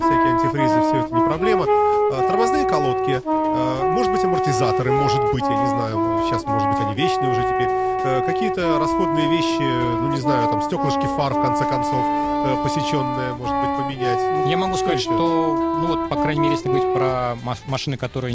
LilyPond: \new Staff \with { instrumentName = "saxophone" } { \time 4/4 \tempo 4 = 112 e'4 dis'4 e'8 fis'8 gis'4 | fis'2 dis'4 fis'4~ | fis'4 gis'4 cis'4 e'4 | cis'4 fis'2. |
e'2. d'4 | cis'4 d'2.~ | d'4 cis'4 fis'2 | e'2 d'8 e'8 fis'4 | }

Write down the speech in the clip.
всякие антифризы, все это не проблема. Э, тормозные колодки, э, может быть, амортизаторы, может быть, я не знаю, сейчас, может быть, они вечные уже теперь. Э, какие-то расходные вещи, ну, не знаю, там стеклышки фар, в конце концов, э, посеченные, может быть, поменять. Ну, я могу сказать, сказать, что, ну вот, по крайней мере, если говорить про машины, которые